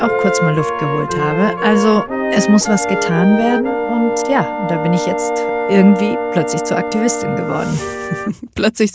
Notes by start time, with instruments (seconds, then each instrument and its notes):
0.00 tuba A3, trombone F4, horn C5, trumpet F5
0.54 tuba A#3, horn A#4, trumpet C#5
1.06 tuba F3, horn A4, trumpet C5
1.56 tuba A#3, horn A#4, trumpet C#5
2.07 tuba C4, trombone D#4, horn G4, trumpet D#5
2.62 tuba A#3, trombone D4, horn A#4, trumpet F5
2.87 tuba G#3
3.10 tuba G3, trombone D#4, trumpet G5
3.40 tuba G#3
3.62 tuba A#3, trombone D4, trumpet F5
7.77 trombone G4, trumpet D5